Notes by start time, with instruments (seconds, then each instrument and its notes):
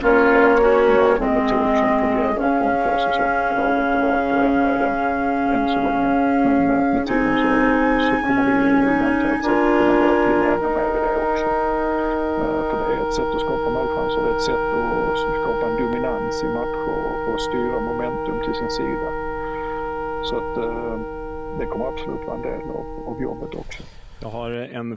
0.00 bassoon A#3, clarinet C#4, oboe F4, flute C#5
0.60 oboe C#4, clarinet F#4
1.17 bassoon G#3, clarinet C4, oboe G#4, flute D#5
2.36 clarinet C#4, bassoon C#4, flute F5
3.54 bassoon C#3
5.90 bassoon C#4
7.05 bassoon C4, clarinet D#4, flute G#5
8.21 bassoon C#4, clarinet C#4
8.83 clarinet D#4
9.41 bassoon D4, clarinet F4, oboe A#4
10.57 clarinet D#4, bassoon D#4, flute G5
12.94 bassoon D#3